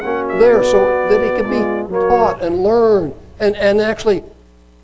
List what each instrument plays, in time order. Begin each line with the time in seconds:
0.00 tuba A#3, trombone C#4, horn F#4, trumpet F#5
0.28 trumpet E5
0.47 tuba B3, trombone B3, trumpet D5
1.44 trombone G#3, horn F4
1.87 tuba F#3, trombone A#3, horn F#4, trumpet C#5